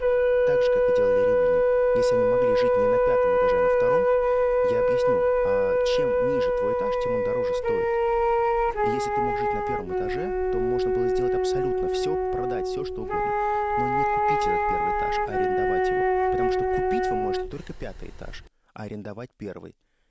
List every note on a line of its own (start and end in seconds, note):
0.00 7.63 B4
7.63 8.72 A#4
8.74 9.82 G#4
9.82 13.09 F#4
13.09 15.27 G#4
15.29 17.47 F#4